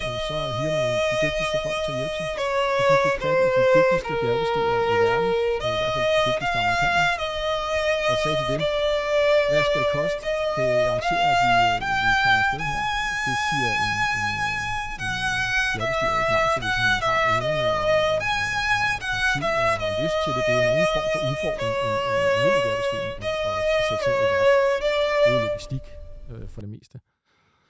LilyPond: \new Staff \with { instrumentName = "violin" } { \time 4/4 \tempo 4 = 75 dis''2. cis''4 | c''4 ais'2 dis''4 | f''4 dis''4.~ dis''16 d''4~ d''16~ | d''8. dis''4 f''4 g''4 gis''16~ |
gis''2~ gis''8. fis''4 e''16~ | e''8. fis''8 e''8 dis''4 gis''4 fis''16~ | fis''16 e''8 dis''2~ dis''16 cis''4~ | cis''4 dis''4 cis''4 d''4 | }